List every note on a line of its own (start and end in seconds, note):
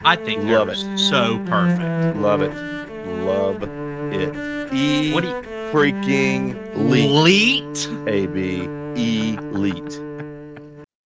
0.02 0.73 A3
0.73 1.45 G3
1.45 1.80 F3
1.80 2.15 E3
2.15 2.51 D3
2.52 2.87 D4
2.87 3.59 A3
3.63 4.34 D3
4.34 4.68 D4
4.68 5.04 C4
5.07 5.43 B3
5.44 5.77 A3
5.77 6.49 G3
6.53 7.25 A3
7.25 10.84 D3